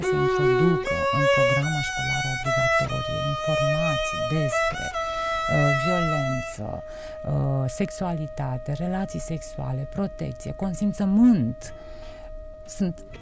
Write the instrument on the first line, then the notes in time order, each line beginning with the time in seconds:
violin
0.02 F#4
0.84 C#5
1.62 F#5
2.44 E5
2.88 D#5
4.52 E5
4.73 F#5
4.93 E5
6.56 D#5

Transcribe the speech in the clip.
să introducă în programa școlară obligatorie informații despre uh, violență, uh, sexualitate, relații sexuale, protecție, consimțământ. Sunt